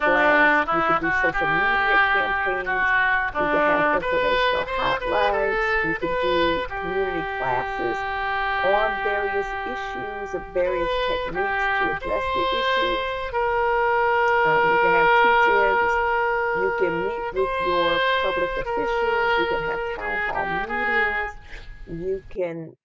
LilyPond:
\new Staff \with { instrumentName = "oboe" } { \time 4/4 \tempo 4 = 90 d'4 e'8 fis'8 g'2 | fis'4 d'4 b'4 c''8 b'8 | a'4 b'4 g'2~ | g'1 |
b'4 g'4 c''2 | ais'1~ | ais'2 c''2 | ais'2 gis'8 g'8 gis'4 | }